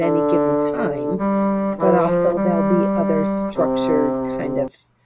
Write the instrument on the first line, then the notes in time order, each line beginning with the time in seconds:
bassoon
0.00 D3
1.18 G3
1.78 E3
2.05 F3
2.35 G3
3.53 C3